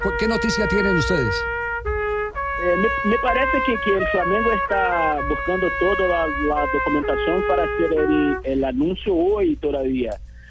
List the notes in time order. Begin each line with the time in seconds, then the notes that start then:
0.00 A#4
1.85 G#4
2.34 C#5
3.26 C5
3.72 C#5
3.98 D#5
4.20 C#5
4.69 A#4
4.91 C5
5.17 C#5
6.55 C5
7.02 G#4
7.96 F#4